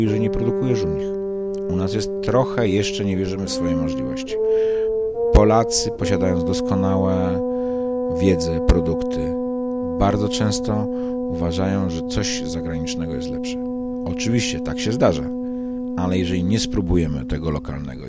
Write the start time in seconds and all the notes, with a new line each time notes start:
0.05 G3
3.44 C4
4.28 A3
5.13 A#3
6.00 B3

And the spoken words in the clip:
jeżeli nie produkujesz u nich. U nas jest trochę, jeszcze nie wierzymy w swoje możliwości. Polacy, posiadając doskonałe wiedzę, produkty, bardzo często uważają, że coś zagranicznego jest lepsze. Oczywiście tak się zdarza, ale jeżeli nie spróbujemy tego lokalnego